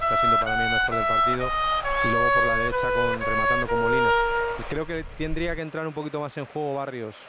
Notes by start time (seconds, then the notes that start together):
0.00 E5
0.45 F#5
0.91 E5
1.39 D#5
1.83 C#5
2.71 B4
3.19 C#5
3.68 A#4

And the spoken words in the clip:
está siendo para mí el mejor del partido, y luego por la derecha con rematando con Molina. Creo que tendría que entrar un poquito más en juego Barrios.